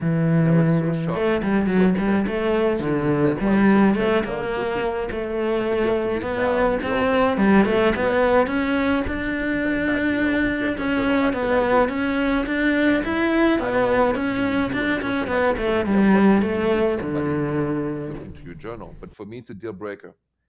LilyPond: \new Staff \with { instrumentName = "cello" } { \time 4/4 \tempo 4 = 106 e2 a8 g8 fis8 g8 | a4 d4 g4 a8 ais8~ | ais4 a2 b4 | c'4 g8 a8 b4 cis'4 |
d'2. cis'4 | b4 cis'4 d'4 e'4 | b4 cis'4 d'8 cis'8 b8 a8 | g4 a4 d2 | }